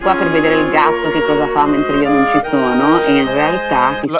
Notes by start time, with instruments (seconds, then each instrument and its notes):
0.00 bassoon C#4, clarinet F4, oboe G#4, flute C#5
0.41 bassoon C4
0.79 bassoon A#3, oboe A#4
1.20 clarinet F#4
1.61 bassoon G#3, oboe C5, flute D#5
2.03 clarinet G#4, oboe D5, flute F5
2.42 bassoon D#3, clarinet A#4, oboe D#5, flute G5
3.23 bassoon G#3, clarinet C5, flute G#5